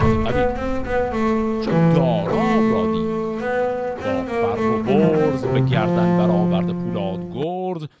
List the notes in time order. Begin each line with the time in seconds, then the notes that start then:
0.00 A3
0.30 B3
0.56 C4
0.85 B3
1.11 A3
1.70 E3
2.31 A3
3.40 B3
4.01 C4
4.27 A#3
4.56 A3
4.86 G3
5.00 F3
5.15 C4
5.46 C3
5.72 F3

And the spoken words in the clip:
از این قبیل. چو داراب را دید با فر و برز به گردن برآورد پولاد گرز